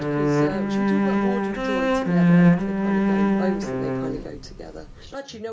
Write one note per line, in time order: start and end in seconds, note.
0.00 0.50 D3
0.50 1.55 G3
1.55 2.06 C4
2.06 2.58 F3
2.58 3.62 G3
3.63 4.15 C3